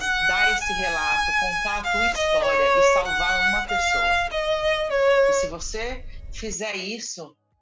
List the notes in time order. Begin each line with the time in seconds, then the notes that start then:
0.00 F#5
0.60 G#5
1.83 F5
2.15 D#5
2.42 C#5
3.05 F#5
3.68 F5
4.31 D#5
4.90 C#5